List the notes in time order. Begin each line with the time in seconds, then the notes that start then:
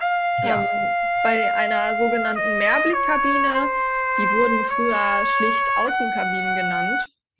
0.00 F5
2.35 D#5
2.93 C#5
3.53 C5
4.69 C#5
5.87 F#5